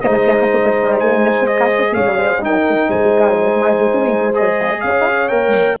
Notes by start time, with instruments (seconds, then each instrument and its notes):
0.00 tuba G#3, trombone D#4, horn C5, trumpet D#5
0.99 trumpet G#5
1.45 trombone G#4, trumpet D#5
1.93 tuba C#4, horn C#5, trumpet F5
2.18 horn C5
2.41 trombone D#4, tuba D#4, horn A#4, trumpet G5
2.88 tuba G#3, horn C5, trumpet G#5
4.34 trombone G#4, trumpet D#5
4.80 tuba C#4, horn C#5, trumpet F5
5.28 tuba A#3, trombone A#4, trumpet G5